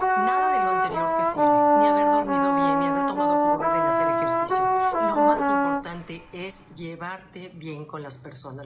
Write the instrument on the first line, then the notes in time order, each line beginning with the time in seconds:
trombone
0.00 F#4
0.93 E4
1.36 D4
2.25 C#4
3.14 D4
3.60 E4
4.49 F#4
4.93 E4
5.14 D4
5.38 C#4